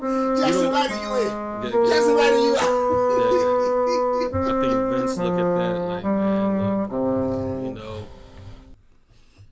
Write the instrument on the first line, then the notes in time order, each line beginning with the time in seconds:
bassoon
0.00 C4
0.88 G#3
1.71 A#3
2.59 B3
4.31 C4
5.15 F3
6.02 G3
6.88 C3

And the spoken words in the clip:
Jackson Ryder, you in? yeah, yeah, Jackson Ryder, you out? yeah, yeah. I think Vince look at that like, man, look, you know.